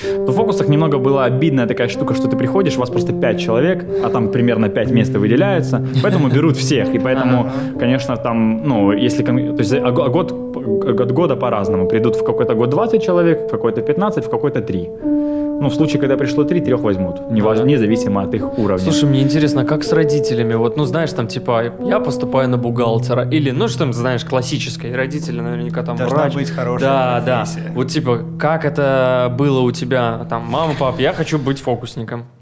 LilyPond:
\new Staff \with { instrumentName = "tuba" } { \time 4/4 \tempo 4 = 62 g2 c'4 f4 | g4 c2 c'4 | cis'4 d'4 b4 g4 | a2.~ a8 d'8~ |
d'4. cis'8 a8 b8 cis'8 d'8~ | d'8 a4 fis4 b4 b,8~ | b,8 e2.~ e8~ | e1 | }